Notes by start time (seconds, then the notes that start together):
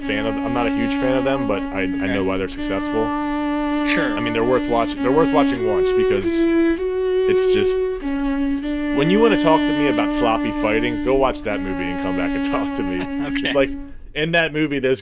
0.00 C#4
2.56 D4
4.96 C#4
5.56 F#4
6.23 E4
6.77 F#4
8.01 C#4
8.61 D4
11.47 C#4